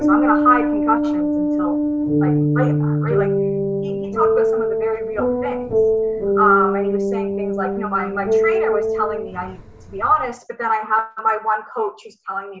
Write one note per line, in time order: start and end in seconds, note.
0.00 2.06 D4
2.06 3.09 D3
3.09 4.12 G3
4.13 5.16 A3
5.18 5.69 B3
5.70 6.20 A3
6.20 8.25 G3
8.25 9.29 A3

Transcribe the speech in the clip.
So I'm going to hide concussions until I can play in that, right? Like he, he talked about some of the very real things. Um, and he was saying things like, you know, my, my trainer was telling me I need to be honest, but then I have my one coach who's telling me